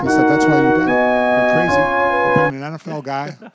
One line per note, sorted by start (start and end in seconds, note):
0.00 0.86 D#4
0.00 1.67 F#4
0.00 0.82 A#4
0.00 0.86 F#5
0.86 1.68 B3
0.86 1.68 D#5
0.86 2.50 G#5
1.67 2.50 C#4
1.67 2.49 F4
1.67 2.09 C#5
2.10 2.50 B4